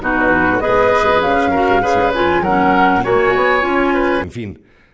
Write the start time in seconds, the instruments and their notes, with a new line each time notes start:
0.00 bassoon B2, clarinet D#4, oboe F#4, flute B4
0.59 bassoon B3, clarinet G#4, oboe B4, flute D#5
1.20 bassoon C#4, flute F5
1.51 clarinet F#4, oboe A#4
1.81 bassoon C#3, clarinet G#4, oboe B4
2.14 clarinet F4, flute G#5
2.40 bassoon F#3, clarinet C#4, oboe A#4, flute F#5
3.02 bassoon A#3, clarinet F#4, oboe C#5, flute G#5
3.35 bassoon B3
3.60 bassoon C#4, clarinet F4
3.94 oboe B4